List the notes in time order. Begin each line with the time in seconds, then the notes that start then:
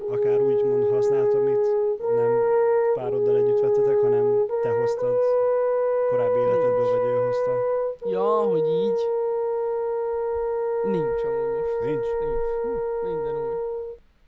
0.00 G#4
1.99 A#4
3.01 G#4
4.49 A#4
4.97 B4
8.01 A#4